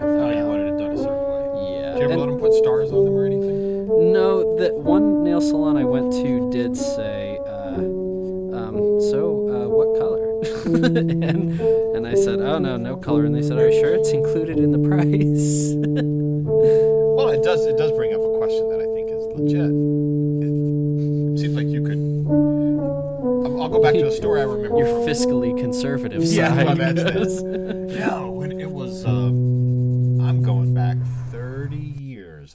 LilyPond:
\new Staff \with { instrumentName = "tuba" } { \time 4/4 \tempo 4 = 62 d'4 cis'4 b8 a8 g4 | a4 d'4 b4 cis'4 | fis4 gis4 a4 e4 | a8 g8 fis8 d8 a4 d4~ |
d4 a2. | d2. d'8 cis'8 | b8 a8 gis8 ais8 b4 e4 | fis2 b,2 | }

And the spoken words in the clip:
Oh, you wanted it done a certain way. Yeah. Did you ever And- let them put stars on them or anything? No, the one nail salon I went to did say, uh, um, so uh, what color? and and I said, oh no, no color. And they said, are you sure it's included in the price? Well, it does. It does bring up a question that I think is legit. It, it seems like you could. I'll, go back to a story I remember Your from. fiscally conservative Yeah, that's that. no, when it was, uh, I'm going back 30 years.